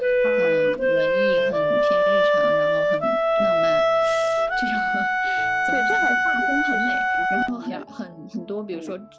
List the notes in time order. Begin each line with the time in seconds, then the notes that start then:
0.00 B4
0.78 C5
1.51 D5
3.00 E5
4.49 F#5